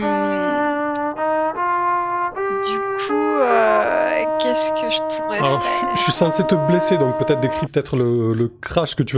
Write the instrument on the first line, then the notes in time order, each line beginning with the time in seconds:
trombone
0.01 D4
1.16 D#4
1.55 F4
2.35 G4
3.08 G#4
3.46 G4
3.65 F4
3.85 D#4
5.37 F4
6.15 D#4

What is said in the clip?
Du coup, qu'est-ce que je pourrais faire? je, je, suis censé te blesser, donc peut-être décris peut-être le, le, crash que tu